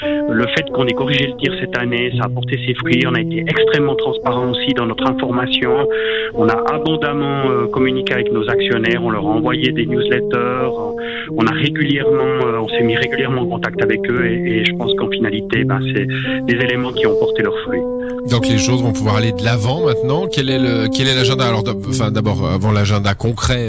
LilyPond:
\new Staff \with { instrumentName = "tuba" } { \time 4/4 \tempo 4 = 85 d'8 cis'8 b4 fis4 b,4 | e4 a4 b4 c'4 | a4 ais4. gis8 g8 gis8 | g8 f8 dis4 gis4 ais4 |
dis4 a4 ais4 f8 g8 | f4 g4 c4 c'8 b8 | a4 b4 c'4 b4 | a4 c'4 g4 c4 | }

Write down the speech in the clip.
le fait qu'on ait corrigé le tir cette année, ça a porté ses fruits. On a été extrêmement transparent aussi dans notre information. On a abondamment communiqué avec nos actionnaires. On leur a envoyé des newsletters. On a régulièrement euh, on s'est mis régulièrement en contact avec eux et, je pense qu'en finalité, ben, c'est des éléments qui ont porté leurs fruits. Donc les choses vont pouvoir aller de l'avant maintenant. Quel est l'agenda? Alors d'abord avant l'agenda concret,